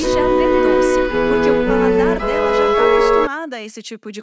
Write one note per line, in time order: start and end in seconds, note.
0.00 1.09 B3
0.00 1.09 D#4
0.00 1.09 F#4
0.00 2.18 B4
1.09 1.65 E3
1.09 2.18 B3
1.09 1.63 G#4
1.64 2.19 F#3
1.64 2.18 A4
2.18 2.74 G#3
2.18 3.27 G#4
2.18 2.73 B4
2.18 3.27 E5
2.73 3.27 A#3
2.73 3.27 C#5